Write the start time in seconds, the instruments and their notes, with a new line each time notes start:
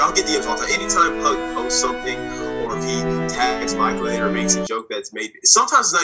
0.00 cello A3, viola D#4, violin B4 F#5
0.69 cello G#3, viola E4, violin E5
1.00 cello A3, violin F#5
1.35 cello B3
2.00 cello B2, viola D#4
2.38 violin A4
2.69 cello E3, viola B3, violin G4 E5
3.33 cello A3, viola C#4, violin A4
3.69 cello G3
4.01 cello F#3, viola D4, violin D5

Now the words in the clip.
I'll get DMs all the time. Anytime Pug posts something, or if he tags Michael in or makes a joke that's made, sometimes it's not